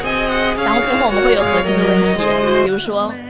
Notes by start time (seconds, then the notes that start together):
0.00 C4 G#4 D#5 G#5
0.28 F#5
0.56 C#4 C#5 F5
0.85 C4
1.08 A#3 F#4 F#5
1.38 G#3 G#4 F5
1.63 F#3 A#4 D#5
2.15 G#3 G#4 C5
2.42 F#4